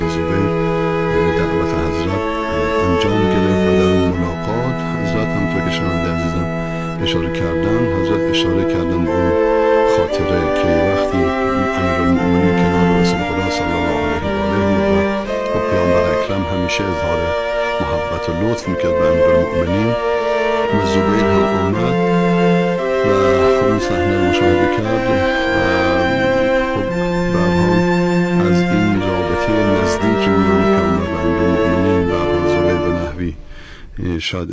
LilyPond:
<<
  \new Staff \with { instrumentName = "violin" } { \time 4/4 \tempo 4 = 58 b'2 cis''4 dis''4 | e''2~ e''8. b'4~ b'16~ | b'8. c''4 d''4 e''4 f''16~ | f''4.~ f''16 d''4 dis''4 d''16~ |
d''2 c''4 d''4 | e''4 f''4 e''4 f''4 | g''2 a''4. f''8 | d''4 e''4 cis''4 d''4 | }
  \new Staff \with { instrumentName = "violin" } { \time 4/4 gis'2 a'2 | gis'1~ | gis'8. a'4 g'2 a'16~ | a'8. ais'2 c''4 ais'16~ |
ais'2 c''4 ais'4~ | ais'4 c''2~ c''8 b'8 | c''1 | ais'2 a'2 | }
  \new Staff \with { instrumentName = "viola" } { \time 4/4 e'2. fis'4 | b2~ b8. e'4~ e'16~ | e'4.~ e'16 d'4 c'4~ c'16~ | c'8. d'4 g'4 f'4~ f'16~ |
f'1 | g'4 a'4 g'4 f'4 | e'2 f'2~ | f'4 g'4 e'4 f'4 | }
  \new Staff \with { instrumentName = "cello" } { \time 4/4 e2 a4 fis4 | e1~ | e8. a4 b4 c'4 f16~ | f8. ais8 a8 g4 a4 ais16~ |
ais2 a4 ais8 a8 | g4 f4 c'4 d'4 | c'8 ais8 c'4 f2 | ais8 a8 g4 a4 d4 | }
>>